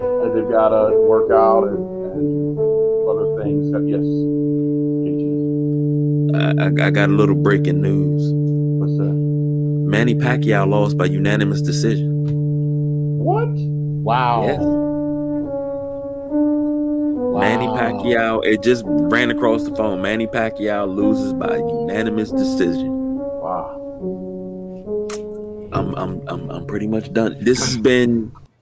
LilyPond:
\new Staff \with { instrumentName = "tuba" } { \time 4/4 \tempo 4 = 70 b4 a8 g8 fis8 d8 a4 | d1~ | d1~ | d1~ |
d4 d'4 cis'4 d'4 | b4 cis'4 d'4 cis'4~ | cis'8 c'8 ais4 c'4 cis'4 | fis4 gis4 cis2 | }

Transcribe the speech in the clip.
that they've got to work out and, and other things. That, yes, KG. I, I got a little breaking news. What's that? Manny Pacquiao lost by unanimous decision. What? Wow. Yes. wow. Manny Pacquiao. It just ran across the phone. Manny Pacquiao loses by unanimous decision. Wow. I'm I'm I'm I'm pretty much done. This has been